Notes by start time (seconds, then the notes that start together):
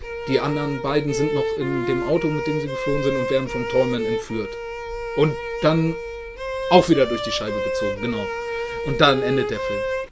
0.01 A#4
1.07 A4
1.59 F4
2.13 A#4
2.66 C5
3.45 A#4
3.97 A4
4.27 A#4
6.36 C5
6.90 D5
7.46 C5
7.96 A#4
9.02 G#4
9.53 C5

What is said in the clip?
die anderen beiden sind noch in dem Auto, mit dem sie geflohen sind und werden vom Tollman entführt. Und dann auch wieder durch die Scheibe gezogen, genau. Und dann endet der Film.